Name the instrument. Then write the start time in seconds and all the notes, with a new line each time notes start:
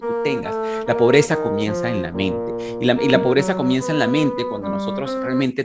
bassoon
0.01 A#3
0.43 A3
0.85 A#3
1.28 D#3
1.65 F3
2.12 A#2
2.95 A#3
3.35 F#3
3.78 B3
4.60 G3
5.03 C4